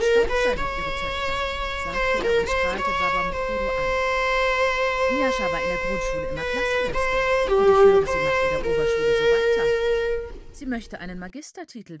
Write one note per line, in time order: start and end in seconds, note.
0.00 0.28 A#4
0.29 0.56 B4
0.57 1.93 C#5
1.93 2.21 C5
2.23 2.47 A#4
2.47 2.75 C5
2.78 3.32 C#5
3.32 6.36 C5
6.36 6.92 B4
6.93 7.47 C5
7.47 8.03 G4
8.06 8.62 C5
8.63 10.30 A#4